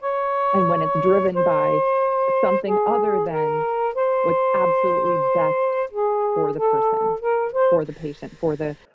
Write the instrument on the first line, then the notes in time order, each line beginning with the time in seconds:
saxophone
0.00 C#5
1.33 C5
2.63 G#4
3.29 A#4
3.94 C5
5.90 G#4
6.55 A4
7.19 A#4
7.51 C5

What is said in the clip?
and when it's driven by something other than what's absolutely best for the person for the patient for the